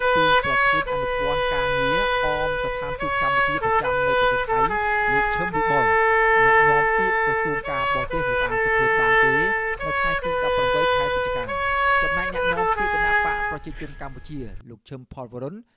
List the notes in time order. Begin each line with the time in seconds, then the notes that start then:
0.00 B4
0.42 C#5
0.85 B4
2.98 C#5
3.61 A4
3.83 B4
4.47 A4
4.68 G#4
5.52 A4
7.63 C#5
8.10 B4
8.49 A4
9.79 C#5
10.21 B4
11.47 C#5
12.33 B4
12.56 A4
12.75 G#4